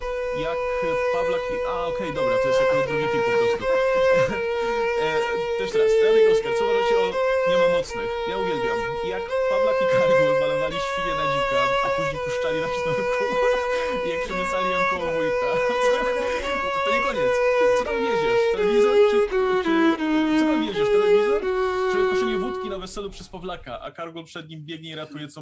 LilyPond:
\new Staff \with { instrumentName = "violin" } { \time 4/4 \tempo 4 = 84 b'2. c''4 | ais'4 c''4 ais'2 | a'4 ais'4 c''4 ais'4~ | ais'4 c''2 cis''4~ |
cis''4 b'2. | cis''4 b'2 cis''4 | b'4 ais'4 gis'4 fis'8 e'8 | dis'4 gis'4 fis'2 | }